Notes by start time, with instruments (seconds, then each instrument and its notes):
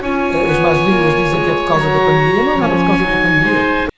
0.00 double bass C#4, viola F4, oboe C#5 G#5
0.46 double bass B3
0.89 double bass A#3
1.35 double bass G#3
1.74 double bass F#3, viola F#4, oboe A#5
2.60 double bass F3, viola C#4, oboe G#5
3.01 double bass F#3, viola D#4
3.44 double bass G#3, oboe C5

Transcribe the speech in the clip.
As más línguas dizem que é por causa da pandemia. Não é nada por causa da pandemia.